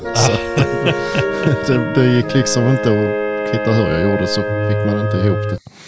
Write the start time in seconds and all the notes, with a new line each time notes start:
0.00 A#3 F4 A#4 C#5
0.57 G#3
1.12 G3 D#4
1.70 D#3
2.22 G#3 G#4 C5
4.47 G#2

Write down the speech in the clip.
Så det, det gick liksom inte att kvitta hur jag gjorde så fick man inte ihop det.